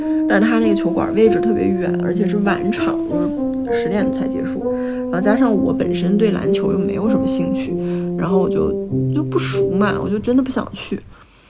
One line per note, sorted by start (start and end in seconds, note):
0.00 0.61 D#4
0.62 1.24 E4
1.25 1.83 F4
1.83 2.44 F3
2.45 2.76 F4
2.77 3.08 E4
3.10 3.36 D4
3.36 3.66 C4
3.66 3.97 A#3
3.98 4.59 C4
4.60 5.20 B3
5.20 5.82 C4
5.83 6.42 F3
6.42 7.03 G3
7.04 7.65 C4
7.68 8.28 F3
8.28 8.89 G3
8.91 9.52 C3
9.52 10.13 G3